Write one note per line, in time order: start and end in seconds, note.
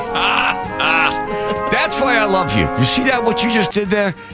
0.00 0.61 A#3
0.00 0.65 C#4
0.00 0.65 A#4
0.00 0.64 F#5
0.64 1.26 C4
0.64 1.26 D#4
0.64 1.26 G#4
0.64 1.26 G#5
1.26 1.87 G#3
1.26 3.10 G#4
1.26 1.87 C5
1.26 1.86 D#5
1.86 2.47 C#4
1.86 3.71 C#5
1.86 3.09 F5
2.47 3.08 C4
3.12 3.71 A#3
3.12 3.71 A#4
3.12 3.71 F#5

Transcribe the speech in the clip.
That's why I love you. You see that, what you just did there?